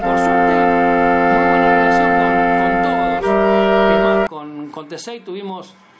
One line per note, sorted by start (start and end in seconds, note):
0.00 3.23 F3
0.00 3.19 C4
0.00 3.21 A4
0.00 3.21 F5
3.19 4.27 G3
3.19 4.26 G4
3.19 4.27 A#4
3.19 4.27 E5